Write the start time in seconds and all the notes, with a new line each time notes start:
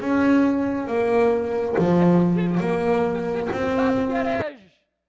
0.00 C#4
0.87 A#3
1.78 F3
2.60 A#3
3.52 C4